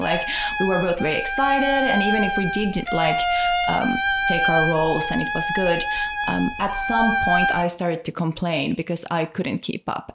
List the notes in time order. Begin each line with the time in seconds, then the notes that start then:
0.00 G#5
0.97 G5
2.85 F5
3.81 G5
4.74 G#5
6.68 G5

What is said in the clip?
Like we were both very excited. And even if we did like um take our roles and it was good um, at some point i started to complain because i couldn't keep up.